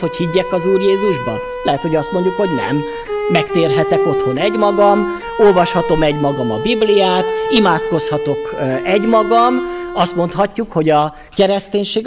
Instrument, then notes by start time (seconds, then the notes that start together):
violin
0.00 B4
1.75 A#4
3.06 G#4
3.49 G4
4.38 F4
5.20 A#4
6.09 A4
8.71 F4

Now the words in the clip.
hogy higgyek az Úr Jézusba? Lehet, hogy azt mondjuk, hogy nem megtérhetek otthon egymagam, olvashatom egymagam a Bibliát, imádkozhatok egymagam, azt mondhatjuk, hogy a kereszténység